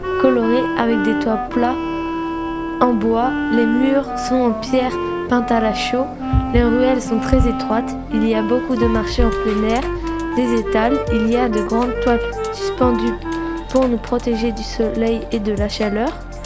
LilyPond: \new Staff \with { instrumentName = "clarinet" } { \time 4/4 \tempo 4 = 141 fis'4 e'4 d'4 b8 e'8~ | e'2.~ e'8 d'8~ | d'4. b4 a8 c'8 f'8~ | f'8 b2 c'4 d'8~ |
d'8 c'2~ c'8 d'8 e'8~ | e'8 f'4 g'4. f'8 e'8~ | e'8 f'8 g'8 a'8 ais'8 a'16 g'16 f'8 g'16 a'16 | ais'4 a'8 g'8 f'4 e'4 | }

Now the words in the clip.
colorées avec des toits plats en bois. Les murs sont en pierre peinte à la chaux. Les ruelles sont très étroites. Il y a beaucoup de marchés en plein air, des étals. Il y a de grandes toiles suspendues pour nous protéger du soleil et de la chaleur.